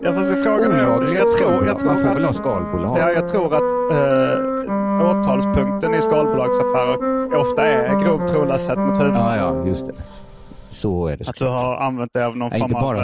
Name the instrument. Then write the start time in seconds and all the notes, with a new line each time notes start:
bassoon
0.00 C#4
0.58 C4
1.17 A#3
1.45 C4
1.74 C#4
2.32 G#3
2.91 F3
3.49 B3
4.07 C4
4.66 G3
5.82 A3
6.42 B3
6.98 C4
7.28 B3
7.54 A3
7.86 G3
8.17 F3
8.74 G3
9.32 C3